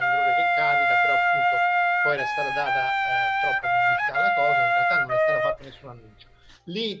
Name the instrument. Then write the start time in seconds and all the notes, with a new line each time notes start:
trumpet
0.00 F5
2.17 G#5
2.65 G5
3.62 F5
3.98 G#5
4.13 F5
5.09 D#5